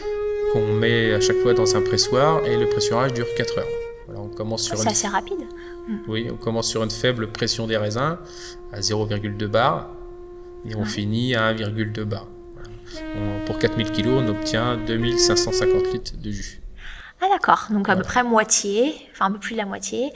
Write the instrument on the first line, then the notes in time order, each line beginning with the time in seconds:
viola
0.00 G#4
1.01 F#4
2.02 G#4
3.03 A#4
4.04 F4
12.94 D#4
15.00 F4
15.48 F#4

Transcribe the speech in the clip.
qu'on met à chaque fois dans un pressoir et le pressurage dure 4 heures. Voilà, on commence sur C'est une, assez rapide. oui, on commence sur une faible pression des raisins à 0,2 bar et on Ouais. finit à 1,2 bar. Voilà. On- pour 4000 kg, on obtient 2550 litres de jus. Ah d'accord, donc à peu près moitié, enfin un peu plus de la moitié.